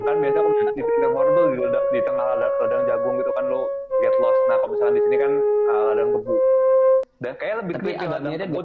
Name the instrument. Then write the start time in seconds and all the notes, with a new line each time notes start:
horn
0.00 G#4
0.80 A#4
1.16 C5
1.57 C#5
3.90 C5
4.67 G#4
6.26 C5